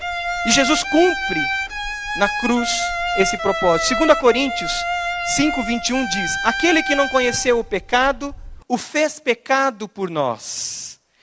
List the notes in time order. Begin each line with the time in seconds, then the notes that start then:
0.00 F5
0.83 G5
1.70 G#5
2.55 F5
3.38 E5
4.25 F5
5.91 G5